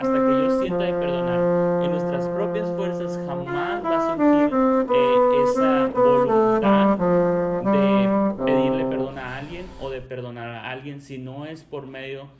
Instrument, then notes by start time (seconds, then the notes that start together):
bassoon
0.00 C4
0.67 F3
3.45 F4
3.83 E4
4.17 D4
4.50 C4
4.86 B3
5.54 C4
5.94 B3
6.26 A3
6.61 G3
6.98 F3
7.63 G3
8.37 C3